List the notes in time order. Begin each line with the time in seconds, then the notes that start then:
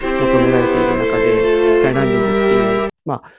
0.00 C4 E4 G4 C5
0.50 B3
0.99 A3 A4
1.43 F4
1.92 G3 G4 A#4 E5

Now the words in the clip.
求められている中で、スカイランニングっていう、まあ、